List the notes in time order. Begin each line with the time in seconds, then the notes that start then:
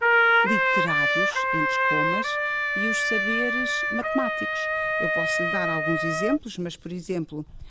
0.01 A#4
0.46 C5
0.87 D5
1.34 C5
2.23 D5
4.02 D#5